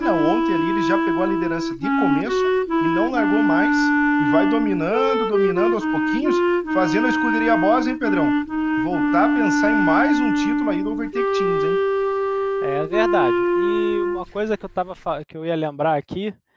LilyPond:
\new Staff \with { instrumentName = "clarinet" } { \time 4/4 \tempo 4 = 135 e'1 | cis'4 fis'4 e'4 d'4~ | d'2. a'4 | g'8 f'8 dis'4 f'4 dis'4~ |
dis'2 d'4 dis'4 | d'1~ | d'4 g'2.~ | g'4 f'2. | }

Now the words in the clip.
Não, ontem ali ele já pegou a liderança de começo e não largou mais e vai dominando, dominando aos pouquinhos, fazendo a escuderia boss, hein, Pedrão? Voltar a pensar em mais um título aí do Overtake Teams, hein? É verdade. E uma coisa que eu tava que eu ia lembrar aqui